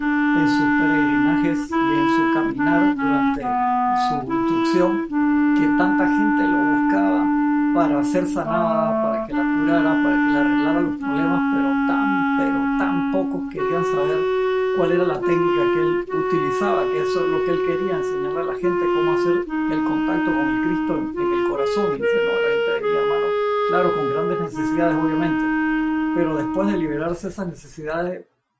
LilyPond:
\new Staff \with { instrumentName = "clarinet" } { \time 4/4 \tempo 4 = 71 d'2 e'4 d'8 cis'8 | b4 e'4 d'2~ | d'2 a4 d'4~ | d'4 cis'2. |
fis'2 f'4 fis'4~ | fis'2 f'4 dis'4~ | dis'4 f'8 gis'8 ais'4 gis'4~ | gis'4 dis'2. | }